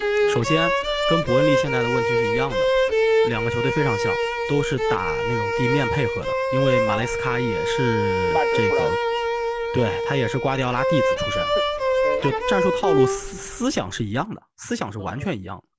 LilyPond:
\new Staff \with { instrumentName = "violin" } { \time 4/4 \tempo 4 = 145 gis'4 cis''4 d''4 c''4 | ais'2 c''4 a'4 | ais'2.~ ais'8 a'8 | ais'2. c''4~ |
c''4 ais'2.~ | ais'1~ | ais'2 c''4 d''4~ | d''8 c''4 b'16 a'16 b'4 g'4 | }